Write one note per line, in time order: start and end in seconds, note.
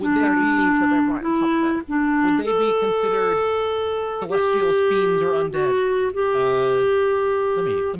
0.00 1.20 D4
1.20 1.81 E4
1.88 2.43 D4
2.43 4.27 A4
4.29 5.50 G4
5.50 6.11 F#4
6.13 7.96 G4